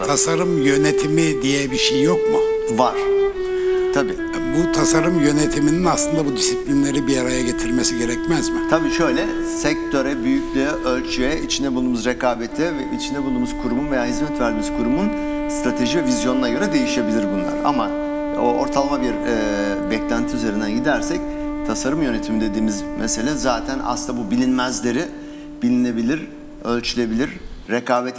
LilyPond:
\new Staff \with { instrumentName = "viola" } { \time 4/4 \tempo 4 = 72 g'2 a'4. g'8 | fis'4 e'2 d'8 fis'8 | e'1~ | e'2. d'4~ |
d'1~ | d'1~ | d'1~ | d'1 | }